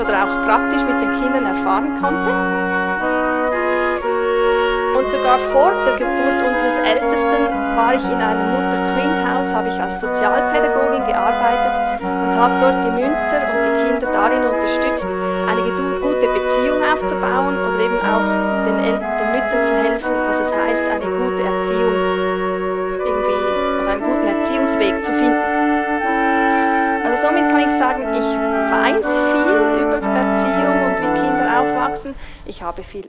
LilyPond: <<
  \new Staff \with { instrumentName = "flute" } { \time 4/4 \tempo 4 = 60 gis'2 ais'4 dis''4 | cis''4 dis''4 f''2 | fis''2 dis''4 f''4 | fis''4 e''4 dis''4 cis''4 |
dis''4 cis''4 dis''4 e''4 | dis''4 cis''2 d''4 | e''4 fis''4 g''4 fis''4 | e''4 d''4 e''4 fis''4 | }
  \new Staff \with { instrumentName = "oboe" } { \time 4/4 f'2 fis'4. gis'8 | ais'4 c''8 ais'8 gis'4 cis''8 b'8 | ais'2 fis'4 b'4 | ais'4 gis'4 fis'8 gis'8 ais'4 |
b'4 ais'2 gis'4 | fis'8 gis'8 ais'2 b'4 | a'1~ | a'8 g'8 fis'4 a'2 | }
  \new Staff \with { instrumentName = "clarinet" } { \time 4/4 cis'2. dis'8 f'8 | fis'2 f'8 dis'8 cis'4~ | cis'2 b2 | cis'4 b8 cis'8 dis'8 e'8 fis'4~ |
fis'2 dis'8 cis'8 b8 cis'8 | dis'8 e'8 fis'2. | e'4 d'4 e'4 d'4 | cis'4 d'4 cis'4 d'4 | }
  \new Staff \with { instrumentName = "bassoon" } { \time 4/4 cis2 fis4 b4 | ais4 gis4 cis'8 b8 ais8 gis8 | fis2 b8 ais8 gis4 | fis4 gis8 ais8 b4 fis4 |
b4 fis4 g4 gis8 ais8 | b4 fis2 b8 cis'8 | d'8 cis'8 d'4 cis'4 d'4 | a4 b8 a8 g8 fis8 e8 d8 | }
>>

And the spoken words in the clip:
oder auch praktisch mit den Kindern erfahren konnte. Und sogar vor der Geburt unseres Ältesten war ich in einem Mutter-Kind-Haus, habe ich als Sozialpädagogin gearbeitet und habe dort die Mütter und die Kinder darin unterstützt, eine gute Beziehung aufzubauen oder eben auch den, El den Müttern zu helfen, was es heißt, eine gute Erziehung irgendwie oder einen guten Erziehungsweg zu finden. Also somit kann ich sagen, ich weiß viel über Erziehung und wie Kinder aufwachsen. Ich habe viel